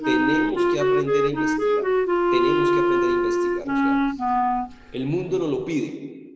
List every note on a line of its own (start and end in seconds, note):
0.00 0.52 D#4
0.52 0.77 F4
0.77 1.03 F#4
1.04 1.30 G#4
1.32 1.58 D#4
1.58 1.82 G#4
1.82 2.05 F#4
2.05 3.61 F4
3.63 4.15 C#4
4.15 4.67 B3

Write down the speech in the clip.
Tenemos que aprender a investigar. Tenemos que aprender a investigar. O sea, el mundo nos lo pide.